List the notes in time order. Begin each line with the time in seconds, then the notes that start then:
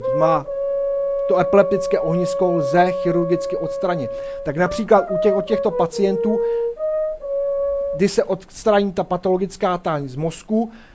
0.00 C5
0.44 C#5
4.64 D5
4.91 F5
5.07 D#5
5.46 C#5
5.69 B4
5.92 A#4
6.76 D#5
7.20 C#5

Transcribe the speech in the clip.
To znamená, to epileptické ohnisko lze chirurgicky odstranit. Tak například u těch, od těchto pacientů, kdy se odstraní ta patologická tkáň z mozku,